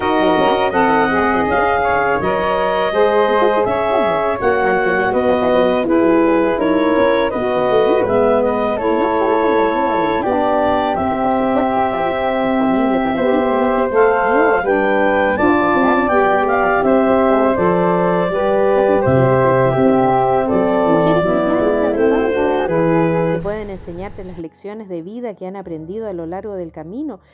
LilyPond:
<<
  \new Staff \with { instrumentName = "clarinet" } { \time 4/4 \tempo 4 = 82 dis''4 fis''4 f''4 dis''4~ | dis''4 e''4 fis''4 dis''4 | b'4 cis''4 dis''4 e''8 dis''8 | cis''2 d''4 e''4~ |
e''2. f''4 | g''4 a''4 g''8 f''8 e''4 | d''2 e''2 | d''2 c''4 b'4 | }
  \new Staff \with { instrumentName = "flute" } { \time 4/4 ais'4 dis''4. cis''4. | c''4 cis''2 b'4 | gis'4 ais'4 b'2 | a'2 g'2~ |
g'2 c''2 | b'4 d''2 c''4~ | c''4 b'4 c''4 g'4 | a'4 e'4. fis'8 gis'4 | }
  \new Staff \with { instrumentName = "saxophone" } { \time 4/4 fis'4 a'8 gis'4. ais'4 | gis'2 fis'2 | e'2 fis'4 b4 | e'2 d'4 c'4~ |
c'2 g'4 a'4 | d'4 f'4 g'2 | a'4 g'2 c'4~ | c'4 b4 c'8 d'8 e'4 | }
  \new Staff \with { instrumentName = "tuba" } { \time 4/4 dis'8 cis'8 c'4 cis'4 fis4 | gis4 cis'4 ais4 b4 | e'4 dis'8 cis'8 b8 a8 gis4 | a2 b4 c'4~ |
c'2 b4 a4 | g4 d'8 c'8 b4 c'4 | f4 g4 c4 c'4 | fis8 e8 fis8 gis8 a4 e4 | }
>>